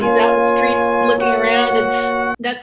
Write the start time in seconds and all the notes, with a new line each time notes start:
0.00 A#3 F4 C#5 G#5
1.19 F#4 F#5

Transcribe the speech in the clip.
he's out in the streets looking around, and that's